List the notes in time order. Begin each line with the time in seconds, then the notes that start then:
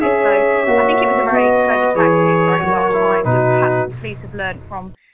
0.00 C#4 G#4 C#5 E5
0.66 A#3 F#4
1.30 B3 B4 D#5
1.95 E3 G#4 C#5
2.59 F#3 F#4
2.65 A#4
2.93 E4
3.24 B2 D#4 F#4 B4